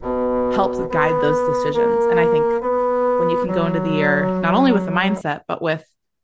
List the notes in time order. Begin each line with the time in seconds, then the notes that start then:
0.02 B2
0.89 B3
1.74 A#3
2.60 B3
3.46 F#3